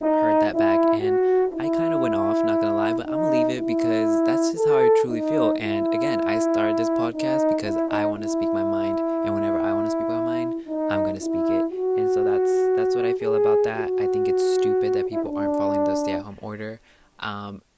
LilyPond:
\new Staff \with { instrumentName = "horn" } { \time 4/4 \tempo 4 = 118 dis'4 e'4 fis'4 e'4~ | e'2 dis'4 e'4~ | e'4 a'4 dis'4 e'4~ | e'2 dis'4 e'8 dis'8 |
e'1~ | e'4 dis'4 e'4 fis'4~ | fis'2 gis'4 fis'4~ | fis'4.~ fis'16 e'16 d'2 | }